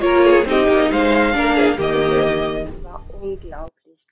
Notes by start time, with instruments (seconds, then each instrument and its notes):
0.00 cello A#3, viola F4, violin A#4 C#5
0.25 violin G#4
0.45 cello C4, viola D#4, violin G4 D#5
0.68 cello A#3
0.91 cello G#3, violin C5 F5
1.33 cello A#3, viola D4, violin A#4
1.55 violin G#4
1.76 cello D#3, viola A#3, violin G4 D#5